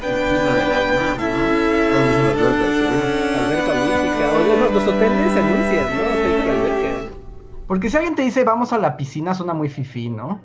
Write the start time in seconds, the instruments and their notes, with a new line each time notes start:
0.00 cello B3, viola D4, violin B4 G5
1.16 cello C#4, viola E4, violin A4 E5
2.34 cello D4, viola D4, violin F#5
2.94 cello C#4
3.53 cello B3, violin B4
4.13 cello A3
4.69 cello G3, violin E5
5.88 cello A3, viola C#4, violin A4
6.48 violin G4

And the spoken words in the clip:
piscina de la UNAM, ¿no? Todos dicen la alberca de Seúl. Alberca olímpica. O sea, es más, los hoteles se anuncian, ¿no? Hotel con alberca. Porque si alguien te dice vamos a la piscina, suena muy fifí, ¿no?